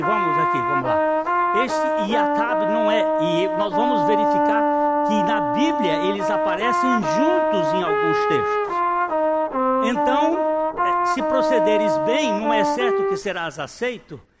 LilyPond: \new Staff \with { instrumentName = "trombone" } { \time 4/4 \tempo 4 = 145 f'2 dis'4 f'4 | dis'4 d'4 dis'2~ | dis'4 d'2.~ | d'2. dis'4 |
f'4 dis'2 gis'4~ | gis'4 f'4 dis'4 c'4 | d'4 dis'4 f'4 dis'4~ | dis'2 d'4 g'4 | }